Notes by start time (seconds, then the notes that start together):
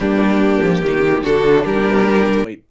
0.00 G3 A#3 D4 G4
0.61 F3
0.82 D#3 G4
1.23 D3 D4 F#4 A4
1.64 G3 G4 A#4